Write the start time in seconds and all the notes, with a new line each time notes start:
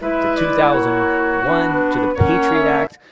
0.00 G#3 E4 B4 E5
0.36 D5
0.69 A#3 F#4 C#5
1.43 B3 D4 B4
2.14 A#3 C#4 C#5 F#5
2.53 E5